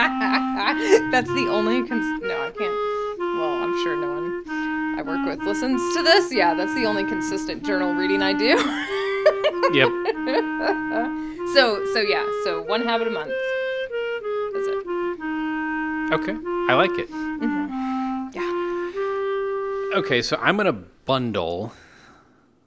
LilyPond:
\new Staff \with { instrumentName = "clarinet" } { \time 4/4 \tempo 4 = 95 c'4 dis'4 f'4 dis'8 ais'8 | gis'4 f'2 dis'4 | cis'8 dis'8 f'4 dis'2 | d'2 g'4 f'4 |
dis'2 f'8 g'8 gis'4 | ais'4 c''4 ais'8 gis'8 g'8 f'8 | dis'2 f'4 dis'8 d'8 | c'4 f'4 g'2 | }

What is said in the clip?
That's the only. Cons- no, I can't. Well, I'm sure no one I work with listens to this. Yeah, that's the only consistent journal reading I do. yep. so so yeah so one habit a month That's it. Okay, I like it. Yeah. Okay, so I'm gonna bundle